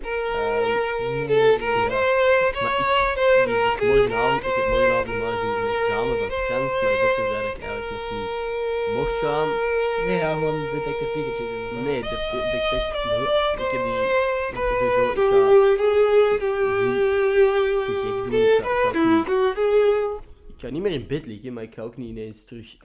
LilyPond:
\new Staff \with { instrumentName = "violin" } { \time 4/4 \tempo 4 = 95 ais'2 a'8 ais'8 c''4 | cis''4 c''8 ais'8 gis'8 ais'8 c''4 | ais'2 c''2 | ais'1~ |
ais'2. dis''4~ | dis''8 d''4 c''4. b'4 | g'4 gis'4 g'2~ | g'4 a'8 b'8 e'8 fis'8 gis'4 | }